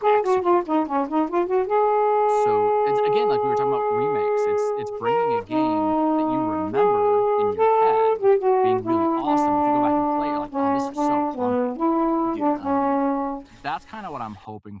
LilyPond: \new Staff \with { instrumentName = "saxophone" } { \time 4/4 \tempo 4 = 143 gis'8 fis'8 f'8 dis'8 cis'8 dis'8 f'8 fis'8 | gis'1~ | gis'1 | ais'4 dis'2. |
gis'2 a'4. g'8 | fis'4 e'4 d'2~ | d'4 cis'4 d'4 b4 | e'4. d'8 cis'2 | }